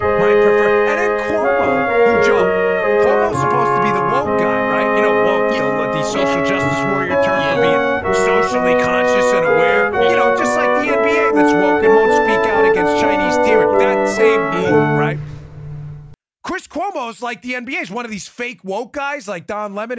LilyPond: <<
  \new Staff \with { instrumentName = "trumpet" } { \time 4/4 \tempo 4 = 127 dis''2. f''4~ | f''4 dis''2 cis''4~ | cis''4 dis''2.~ | dis''4 e''2 gis''4 |
fis''4 e''4 dis''2 | f''4 fis''4 d''4 e''4 | fis''4 a''2 fis''4~ | fis''4 e''2 fis''4 | }
  \new Staff \with { instrumentName = "horn" } { \time 4/4 c''2. cis''4~ | cis''2 c''4 gis'4~ | gis'1~ | gis'2. cis''4~ |
cis''4 ais'4 b'2~ | b'4 cis''4 b'4 a'4~ | a'1 | b'2 a'2 | }
  \new Staff \with { instrumentName = "trombone" } { \time 4/4 gis'1 | ais'2 gis'8 fis'8 f'4~ | f'4 c'2.~ | c'4 cis'2 e'4 |
cis'4 fis'2. | gis'4 fis'2 e'4 | d'4 cis'8 d'8 e'8 cis'8 d'4~ | d'2 cis'4 a4 | }
  \new Staff \with { instrumentName = "tuba" } { \time 4/4 gis2. cis'8 c'8 | ais8 gis8 fis4 gis4 cis4~ | cis4 gis2.~ | gis4 cis'4 cis4 cis'4 |
ais4 fis4 b2 | ais8 gis8 ais4 b4 cis'4 | d'4 a8 b8 cis'8 a8 d'8 cis'8 | b8 a8 g4 a4 d4 | }
>>